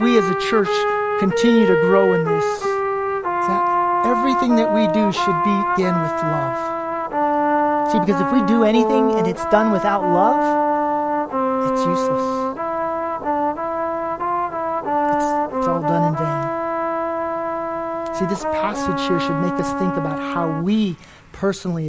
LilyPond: \new Staff \with { instrumentName = "trombone" } { \time 4/4 \tempo 4 = 93 g'4 gis'4 ais'4. gis'8 | g'4 f'2 dis'4 | f'4 e'2 d'4~ | d'8 cis'4 a4 e'4 d'8~ |
d'4. c'2 e'8~ | e'8 d'8 e'4 f'8 e'8 d'4 | c'8 d'8 e'2.~ | e'8 dis'8 cis'2. | }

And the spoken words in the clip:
we as a church continue to grow in this, that everything that we do should begin with love. See, because if we do anything and it's done without love, it's useless. It's, it's all done in vain. See, this passage here should make us think about how we personally,